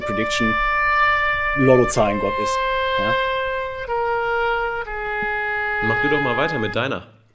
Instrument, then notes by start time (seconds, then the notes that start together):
oboe
0.00 D5
1.95 C5
3.88 A#4
4.86 G#4